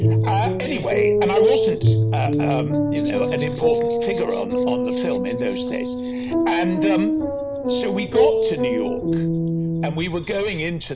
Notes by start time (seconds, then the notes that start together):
0.00 A2
0.43 F#3
0.90 G#3
1.32 A3
1.82 A2
2.25 D3
2.69 D4
3.13 B3
3.60 A#3
4.49 B3
6.30 E4
6.74 D#4
7.20 C#4
7.63 B3
8.13 A3
8.56 B3
9.02 E3